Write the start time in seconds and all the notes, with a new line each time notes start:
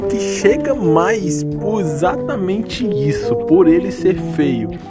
0.00 G3
0.41 D4
0.80 A3
1.20 D3
1.60 A#3
2.01 B3
2.39 F#3
2.81 G#3
3.22 A#3
3.60 B3
3.97 E3
4.41 F3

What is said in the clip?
que chega mais por exatamente isso, por ele ser feio.